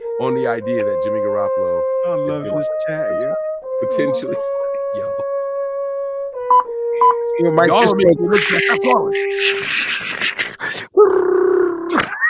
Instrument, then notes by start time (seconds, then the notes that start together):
horn
0.00 A#4
0.60 C5
2.40 D#5
3.62 C5
4.22 C#5
6.33 B4
6.65 A#4
8.14 G#4
8.47 G4